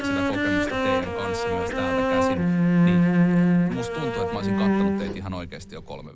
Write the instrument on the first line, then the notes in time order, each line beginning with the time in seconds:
cello
0.00 C#4
0.34 D4
0.70 C4
1.03 A#3
1.72 C4
2.36 F3
3.72 A#3
4.38 G3